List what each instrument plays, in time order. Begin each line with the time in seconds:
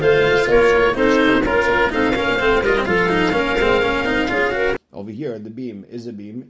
0.00 tuba A3, cello F4, clarinet C5, oboe F5
0.47 tuba A#3, clarinet A#4, oboe C#5
0.94 tuba C4, cello D#4, clarinet A4, oboe C5
1.42 tuba C#4, cello F4, clarinet A#4, oboe A#4
1.89 tuba C4, cello D#4, clarinet A4, oboe F5
2.14 tuba A#3, cello C#4, clarinet A#4
2.36 tuba A3, cello C4, clarinet C5
2.61 tuba G3, cello F4, clarinet A#4, oboe D#5
2.77 cello C4
2.84 tuba F3, cello F4, clarinet A4, oboe F5
3.09 cello D#4
3.32 tuba A#3, cello C#4, clarinet A#4
3.59 tuba G#3, cello C4
3.81 tuba A#3, cello C#4
4.04 tuba C4, cello D#4
4.28 tuba C#4, cello F4, clarinet G#4
4.51 cello F#4, clarinet A#4